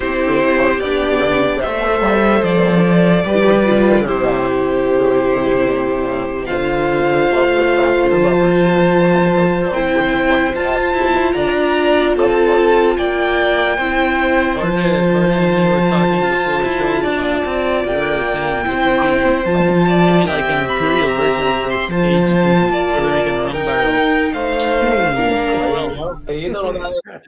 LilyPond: <<
  \new Staff \with { instrumentName = "violin" } { \time 4/4 \tempo 4 = 74 c''4 d''4 e''4 d''4~ | d''4 c''2. | f''2 a''2 | g''4 a''4 ais''4 a''4 |
g''2 a''2~ | a''2 g''2 | a''4 g''8 b''8 ais''8. c'''16 a''4~ | a''4 g''4 f''2 | }
  \new Staff \with { instrumentName = "violin" } { \time 4/4 g'2 c''2 | b'4 g'2. | c''1~ | c''2 d''4 a'4 |
d''4 c''2.~ | c''4 d''2 c''4~ | c''8 d''8 e''2 c''4 | d''4 ais'4 c''4 ais'4 | }
  \new Staff \with { instrumentName = "viola" } { \time 4/4 e'4 d'4 a'2 | g'8 f'8 e'2. | f'1 | e'4 f'2.~ |
f'4 e'4 f'2~ | f'2. e'4 | f'4 g'2 f'4~ | f'4 dis'2 d'4 | }
  \new Staff \with { instrumentName = "cello" } { \time 4/4 c'4 b4 a8 g8 f4 | g4 c2. | d4 a4 f2 | c'4 f'8 e'8 d'4 c'4 |
ais4 c'4 f2 | f'8 e'8 d'8 c'8 ais4 c'4 | f4 c'2 f4 | ais4 dis'4 a4 ais4 | }
>>